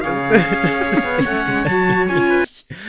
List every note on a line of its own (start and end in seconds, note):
0.00 0.43 C#3
0.00 1.25 G#4
0.00 2.27 C#5
0.00 1.22 F5
0.43 1.03 C#4
1.03 1.24 B3
1.24 1.45 A3
1.24 1.66 C#4
1.24 1.65 F#5
1.46 1.67 G#3
1.65 2.08 F#3
1.65 2.09 F#4
1.65 2.06 A5
2.07 2.44 C#4
2.07 2.44 F4
2.07 2.44 G#5
2.28 2.44 B4